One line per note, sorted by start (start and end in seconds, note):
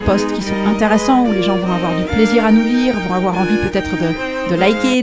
0.00 0.39 G#3
0.00 0.39 B3
0.00 0.43 D#4
0.00 0.40 G#4
0.39 0.80 G3
0.39 0.82 D#4
0.39 0.81 A#4
0.39 1.24 D#5
0.81 1.26 G#3
0.81 1.24 G#4
0.81 1.23 B4
1.24 1.62 A#3
1.24 1.66 F4
1.24 4.14 A#4
1.24 1.66 D5
1.62 2.03 C4
1.62 2.08 D#4
1.62 2.06 D#5
2.06 2.47 A#3
2.06 2.48 D4
2.06 2.47 F5
2.47 3.29 D#4
2.47 3.31 D#4
2.47 3.30 G5
3.31 3.72 D4
3.31 3.71 F4
3.31 3.71 G#5
3.71 4.95 D#4
3.71 4.13 D#4
3.71 4.54 G5
4.14 4.55 C4
4.14 4.95 C5
4.55 4.95 G#3
4.55 4.95 F5